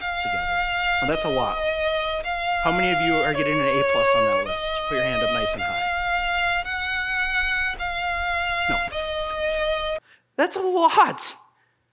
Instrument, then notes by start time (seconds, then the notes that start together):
violin
0.00 F5
1.12 D#5
2.23 F5
3.34 C#5
4.45 D#5
5.58 F5
6.64 F#5
7.78 F5
8.91 D#5